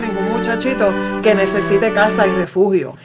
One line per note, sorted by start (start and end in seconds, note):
0.00 0.62 F#3
0.00 1.22 D4
0.00 0.61 A4
0.00 0.63 A4
0.62 1.22 G3
0.62 1.85 G4
0.62 1.22 B4
1.22 1.52 F#3
1.22 1.84 E4
1.22 1.83 C#5
1.52 1.83 E3
1.84 2.44 F#3
1.84 2.15 D4
1.84 2.44 A4
1.84 2.44 D5
2.15 2.44 C#4